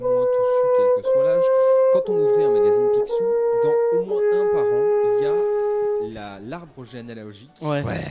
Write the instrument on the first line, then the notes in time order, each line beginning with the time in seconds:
horn
0.00 B4
1.04 C5
2.04 G#4
3.08 A#4
4.08 G#4